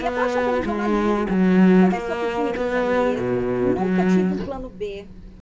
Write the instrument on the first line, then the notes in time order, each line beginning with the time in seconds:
cello
0.00 B3
0.64 G#3
1.29 F#3
1.91 A#3
2.56 B3
3.15 B2
3.76 F#3